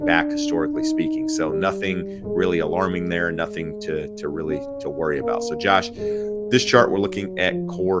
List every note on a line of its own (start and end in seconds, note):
0.00 0.73 D4
0.73 1.48 D#4
1.48 2.23 G3
2.23 4.47 G#3
4.47 5.20 C#4
5.20 5.95 A#3
5.97 6.72 G#3
6.75 7.49 F#3
7.49 7.86 F3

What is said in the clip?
back historically speaking. So nothing really alarming there, nothing to to really to worry about. So Josh, this chart we're looking at core